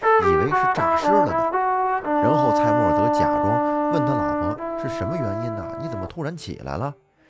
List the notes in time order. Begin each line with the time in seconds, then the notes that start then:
0.03 A4
0.22 G4
0.51 F#4
0.77 E4
1.02 D4
1.28 E4
1.52 F#4
2.04 D4
4.57 E4